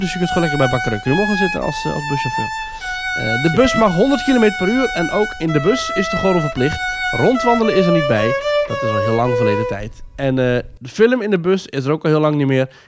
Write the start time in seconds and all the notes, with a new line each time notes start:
0.00 F#5
1.04 G#5
1.61 A5
2.80 F#5
3.57 E5
3.86 F#5
5.47 E5
6.56 F#5
7.34 E5
7.61 D5
8.16 C#5
8.41 D5
8.68 C#5
9.24 B4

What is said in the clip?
Dus je kunt gewoon lekker bij Bakker Krummel gaan zitten als, eh, als buschauffeur. Eh, de bus mag 100 km per uur. En ook in de bus is de gordel verplicht. Rondwandelen is er niet bij. Dat is al heel lang verleden tijd. En eh, de film in de bus is er ook al heel lang niet meer.